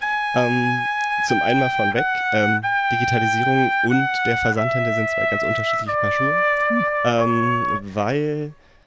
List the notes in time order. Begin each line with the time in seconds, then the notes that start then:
0.00 G#5
1.28 G5
1.95 F#5
2.62 G5
3.89 F#5
4.56 E5
5.86 D5
7.18 C#5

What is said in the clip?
Ähm, zum einen mal von weg, ähm, Digitalisierung und der Versandhandel sind zwei ganz unterschiedliche Paar Schuhe, hm. ähm, weil